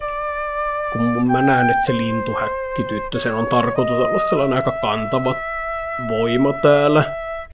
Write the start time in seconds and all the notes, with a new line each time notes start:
0.00 D5
1.28 G5
1.86 C5
3.12 C#5
3.75 D#5
4.36 E5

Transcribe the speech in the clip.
kun mä näen, että se lintuhäkkityttö, sen on tarkoitus olla sellainen aika kantava voima täällä,